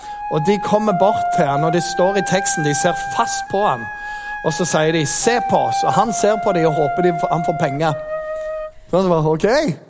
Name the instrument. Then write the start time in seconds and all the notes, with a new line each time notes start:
flute
0.00 G#5
0.86 F5
1.73 G5
3.45 G#5
5.21 G5
6.06 F5
7.84 D#5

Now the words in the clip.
Og De kommer bort til han, og det står i teksten, de ser fast på han. Og så sier de 'se på oss', og han ser på dem og håper de, han får penger. Så han bare, ok.